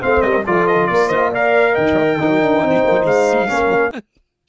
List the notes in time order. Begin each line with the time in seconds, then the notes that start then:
0.00 A3 C4 C5 F5
0.21 G3 A#4 D#5
0.46 F3 F4 A4 D5
0.66 D#5
0.87 A#3 A#4 D5
1.07 C5 D#5
1.30 A#4 D5 F5
1.71 D#3 D#5 G5
2.19 D#4 A#4
2.41 D4
2.62 C4 C5
2.84 A#3
3.04 G#3 F5
3.47 A#3 C#4 A#4